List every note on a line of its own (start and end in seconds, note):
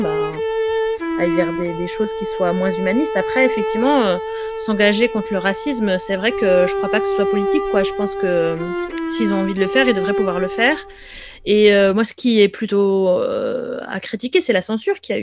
0.00 0.33 G#4
0.35 0.99 A4
0.99 1.65 E4
1.66 6.27 A4
6.27 8.57 G4
8.57 8.90 F4
8.91 9.56 E4
9.56 10.88 G4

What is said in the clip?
Ben, aille vers des, choses qui soient moins humanistes. Après, effectivement, euh, s'engager contre le racisme, c'est vrai que je ne crois pas que ce soit politique. Quoi. Je pense que euh, s'ils ont envie de le faire, ils devraient pouvoir le faire. Et euh, moi, ce qui est plutôt à critiquer, c'est la censure qu'il y a